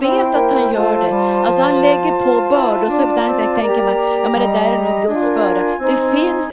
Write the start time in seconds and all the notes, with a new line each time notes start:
0.00 C4 E4 C5 G5
0.33 A#3
0.73 A3 F4 A5
1.09 G3
1.47 F3
2.18 F4
2.52 E4
2.87 D4 D5
3.27 C4
3.60 A#3 G4 A#5
4.34 G3 D#5
5.06 D4 F4 G#5
5.23 A#4
5.78 C4 D#4 C5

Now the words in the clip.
vet att han gör det. Alltså han lägger på bördor så tänker man, ja men det där är nog Guds börda. Det finns